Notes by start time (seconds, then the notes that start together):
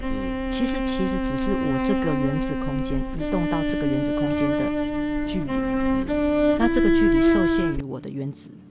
0.00 C4
3.18 D4
5.46 C4
6.07 D4
6.60 E4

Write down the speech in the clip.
嗯，其实其实只是我这个原子空间移动到这个原子空间的距离。嗯，那这个距离受限于我的原子